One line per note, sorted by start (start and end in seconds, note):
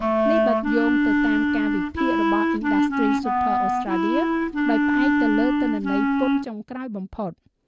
0.00 0.62 A3
0.62 1.91 D4
1.94 2.59 E4
2.61 2.89 D4
2.89 3.21 C#4
3.22 3.86 B3
3.86 4.50 E4
4.53 5.81 D4
5.81 6.44 C#4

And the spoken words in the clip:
នេះបាត់យោងទៅតាមការវិភាគរបស់ Industry Super Australia ដោយផ្អែកទៅលើទិន្នន័យពន្ធចុងក្រោយបំផុត